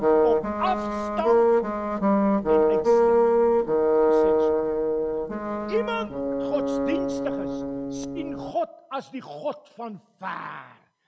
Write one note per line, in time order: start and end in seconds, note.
0.00 0.41 D#3
0.42 1.23 G#3
1.23 1.61 A#3
1.61 2.00 G#3
2.00 2.40 G3
2.44 2.83 D#3
2.83 3.64 A#3
3.66 5.28 D#3
5.28 6.08 G#3
6.08 8.51 C#3